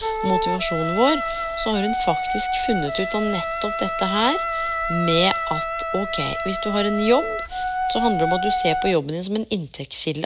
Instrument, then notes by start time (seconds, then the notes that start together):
flute
0.01 A4
0.58 E5
1.73 F#5
2.87 E5
7.48 F#5